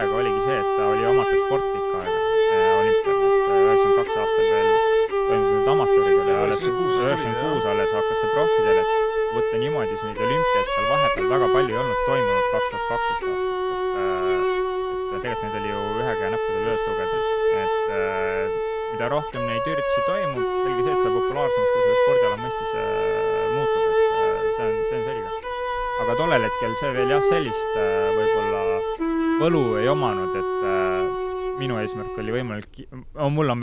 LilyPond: \new Staff \with { instrumentName = "violin" } { \time 4/4 \tempo 4 = 59 g'2 a'4 g'4 | a'4 g'4. fis'8 a'4~ | a'2 b'8 cis''8 fis'8 b'8~ | b'8 ais'8 fis'2 a'4~ |
a'2. cis''4 | fis'4 b'4 a'2~ | a'4 b'4. g'8 a'4~ | a'8 e'8 fis'2. | }